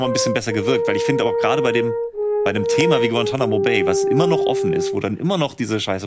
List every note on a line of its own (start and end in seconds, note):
0.00 0.42 C5
0.47 2.13 A#4
2.13 2.54 G#4
2.54 3.13 A#4
3.13 3.34 G#4
3.38 5.04 G4